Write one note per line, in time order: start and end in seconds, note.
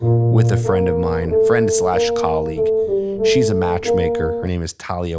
0.01 0.64 A#2
0.64 1.27 A#3
1.29 1.92 A3
1.92 2.56 A#3
2.56 2.87 A3
2.87 3.18 G3
3.18 3.82 A3
3.85 4.47 A#3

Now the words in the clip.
with a friend of mine, friend slash colleague. She's a matchmaker. Her name is Talia.